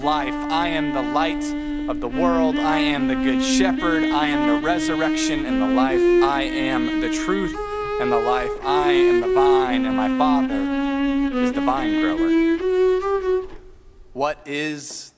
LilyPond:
\new Staff \with { instrumentName = "viola" } { \time 4/4 \tempo 4 = 143 d'1~ | d'4 c'4 d'4 c'4~ | c'4 dis'4 d'4 dis'4~ | dis'4 c'4 f'4 dis'4~ |
dis'2 gis'2~ | gis'8 fis'8 f'4 fis'4 c'4~ | c'4 cis'2 b8 cis'8 | dis'4 e'4 fis'4 g'8 fis'8 | }